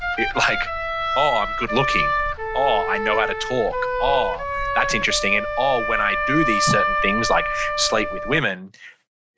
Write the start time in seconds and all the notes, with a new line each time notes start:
0.00 F5
0.16 G5
0.33 F5
0.65 E5
1.67 D5
2.37 A4
3.71 B4
4.38 C#5
5.07 D5